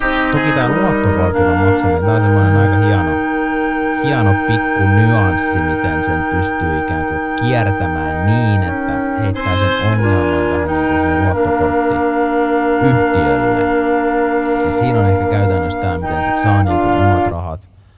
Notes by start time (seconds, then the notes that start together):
0.00 C4 D#4 G4 D#5
0.35 G#4
0.63 G3 A#4
1.31 A#3 D4 F5
1.99 D#3 D#4 G5
8.02 D#4
8.66 C#4
9.33 C4 C5 G#5
9.96 D4 F4 A#4
10.64 D#4 G5
11.32 A#3 D4 F5
16.00 D#4 G5
16.64 D4 F4 F5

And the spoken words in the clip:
toki tämä luottokortilla maksaminen, tämä on semmoinen mm. aika hieno, hieno pikku nyanssi, miten sen pystyy ikään kuin kiertämään niin, että heittää sen ongelman vähän niin kuin sinne luottokortti yhtiölle. Et siinä on ehkä käytännössä tämä, miten saa niin kuin omat rahat